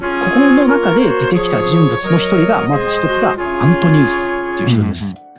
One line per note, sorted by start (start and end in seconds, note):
0.00 0.32 C#4
0.00 1.02 F4
0.00 0.66 G#4
0.00 2.02 C#5
0.32 0.65 C4
0.66 1.33 A#3
0.66 1.00 A#4
1.00 1.31 F#4
1.00 1.34 C5
1.31 2.00 F3
1.31 1.99 G#4
1.31 2.69 C#5
2.02 2.70 F#3
2.02 2.69 A#4
2.02 3.37 D#5
2.69 3.39 G#3
2.69 3.03 G#4
2.69 3.37 C5
3.04 3.35 F#4
3.35 4.70 C#3
3.35 4.70 F4
3.35 4.70 G#4
3.35 4.70 C#5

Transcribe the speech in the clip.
ここの中で出てきた人物の一人がまず一つがアントニウスっていう人です。